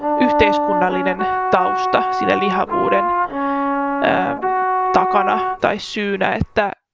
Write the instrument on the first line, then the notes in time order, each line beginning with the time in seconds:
trombone
0.00 D4
0.90 C#4
1.18 F#4
2.70 F4
3.29 C#4
4.41 F#4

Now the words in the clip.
yhteiskunnallinen tausta siinä lihavuuden ää, takana tai syynä, että,